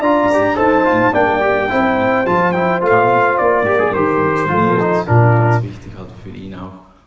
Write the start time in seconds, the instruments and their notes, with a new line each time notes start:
0.00 tuba D4, trombone F4, horn D5, trumpet A#5
0.33 trombone G4
0.55 tuba D#4, trombone A4, horn C5, trumpet A5
0.84 trombone F4
1.12 tuba A#3, trombone D4, horn D5, trumpet G5
1.40 trombone G4
1.69 tuba C4, trombone E4, horn C5
2.25 tuba F3, trombone F4, trumpet A5
2.51 trombone E4, trumpet G5
2.80 tuba A3, trombone F4, trumpet F5
3.37 tuba A#3, trumpet D5
3.65 trombone G4, horn A#4
3.78 trombone G#4
3.93 tuba D#3, trombone G4, trumpet C5
4.48 tuba F3, trombone F4, horn A4
4.79 trombone D#4
5.06 tuba A#2, trombone D4, horn F4, trumpet A#4